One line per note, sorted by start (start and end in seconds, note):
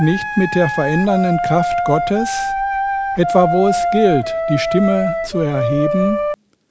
0.00 1.05 G#5
1.06 2.11 F5
2.12 3.18 G5
3.21 4.22 F5
4.22 5.27 E5
5.31 6.34 D5